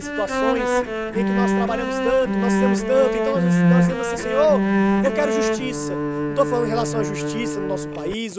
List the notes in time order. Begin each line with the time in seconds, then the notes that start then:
0.01 D4
0.28 C4
0.57 B3
0.85 A3
1.14 G3
1.68 C4
2.25 G3
2.78 A3
3.35 F3
3.89 A#3
4.21 A3
4.48 G3
5.07 A3
5.58 D3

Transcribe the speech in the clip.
situações em que nós trabalhamos tanto, nós fizemos tanto, então nós, nós dizemos assim, Senhor, eu quero justiça. Não estou falando em relação à justiça no nosso país